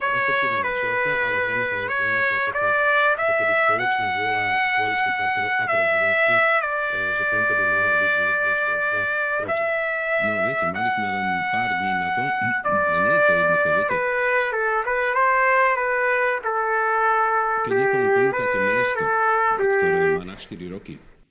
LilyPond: \new Staff \with { instrumentName = "trumpet" } { \time 4/4 \tempo 4 = 95 cis''4 b'2 cis''4 | d''4 e''4 fis''2~ | fis''4 e''4. d''4.~ | d''2. e''4~ |
e''4 fis''2. | d''2 b'4 a'8 b'8 | c''4 b'4 a'2 | g'4 b'4 a'4 g'4 | }